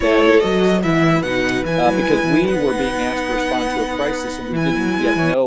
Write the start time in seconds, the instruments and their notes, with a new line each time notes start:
0.00 cello A3, viola E4, violin A4 C#5
0.39 cello F#3, viola F#4, violin D#5
0.82 cello E3, viola E4, violin B4 E5
1.22 cello B2, viola D#4, violin F#5
1.63 cello E3, viola E4, violin G#5
1.86 cello F#3
2.06 cello G#3
2.23 cello E3
2.47 cello B3, viola D#4, violin F#5
4.51 cello E3, viola E4, violin G#5
4.77 cello F#3
4.97 cello G#3
5.16 cello E3, violin C#5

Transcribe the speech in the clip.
that is. Um, uh, because we were being asked to respond to a crisis and we didn't yet know